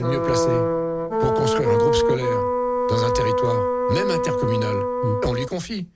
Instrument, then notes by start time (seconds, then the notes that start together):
bassoon
0.00 E3
1.09 A3
1.62 A#3
2.19 B3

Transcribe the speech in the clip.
le mieux placé pour construire un groupe scolaire dans un territoire, même intercommunal, Mm. on lui confie.